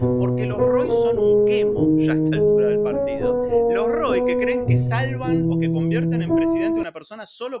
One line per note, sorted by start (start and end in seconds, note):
0.00 0.56 B2
0.58 0.87 B3
0.87 1.15 A#3
1.15 1.73 G#3
1.77 2.34 D#3
2.34 2.91 G#3
2.91 3.20 C#4
3.21 3.48 B3
3.48 4.06 A#3
4.08 4.66 B3
4.66 5.24 B2
5.24 6.26 E3
6.29 6.83 E4